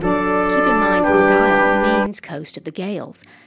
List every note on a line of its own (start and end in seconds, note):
0.00 1.04 F#3
0.00 2.06 D4
0.00 1.02 A4
0.00 1.04 D5
1.02 2.06 G3
1.02 2.06 G4
1.02 2.06 B4